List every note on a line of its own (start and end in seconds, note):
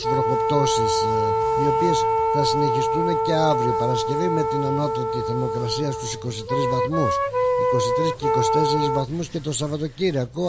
0.00 6.46 A4
6.46 6.89 B4
6.89 7.30 C#5
7.30 8.16 B4
8.20 9.07 A4